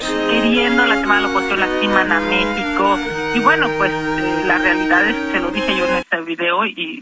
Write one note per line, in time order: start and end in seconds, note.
0.00 0.51 C4
0.00 0.51 D#4
0.00 1.04 G#4
0.00 0.51 D#5
0.51 1.54 C#4
0.51 1.03 C#4
0.51 1.04 F5
1.03 1.54 A#3
1.03 2.07 F#4
1.03 1.55 F#5
1.55 2.05 B3
1.55 2.57 D#4
1.55 2.07 D#5
2.05 2.56 G#3
2.05 2.57 B4
2.05 2.83 F5
2.57 3.09 A#3
2.57 3.10 D4
2.57 5.51 A#4
2.83 3.60 F#5
3.10 4.47 D#3
3.10 6.03 D#4
3.62 5.54 G5
4.47 4.99 D#4
5.02 5.53 C#4
5.51 6.02 C5
5.51 6.03 G#5
5.57 6.03 C4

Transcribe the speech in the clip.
queriendo lastimar a la oposición, lastiman a México. Y bueno, pues eh, la realidad es, se lo dije yo en este video y